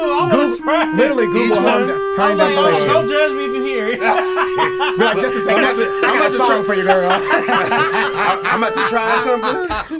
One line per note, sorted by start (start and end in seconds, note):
0.00 0.57 F4
0.58 1.15 D#4
1.15 1.71 F4
1.71 3.95 G4
3.95 5.08 F#4
5.11 8.51 G4
8.51 9.62 A4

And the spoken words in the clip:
I want Google, to try it. literally Google Each hum, one? hum I'm like, oh, definition. don't judge me if you hear it. Be like, just a second. I'm about to- got a to song try- for you, girl. I'm about to try something.